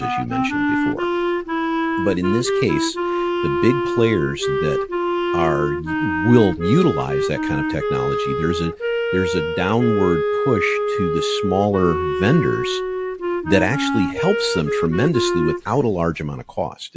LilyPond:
\new Staff \with { instrumentName = "clarinet" } { \time 4/4 \tempo 4 = 123 b8 c'8 d'4 f'4 e'4~ | e'8 f'8 g'8 e'8 f'2~ | f'4 g'4 f'2 | dis'4. gis'4 g'8 dis'4 |
gis'2 ais'2 | gis'1 | fis'2. f'8 dis'8 | cis'4 ais'4 gis'8 fis'8 f'4 | }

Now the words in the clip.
as you mentioned before. But in this case, the big players that are will utilize that kind of technology. There's a there's a downward push to the smaller vendors that actually helps them tremendously without a large amount of cost.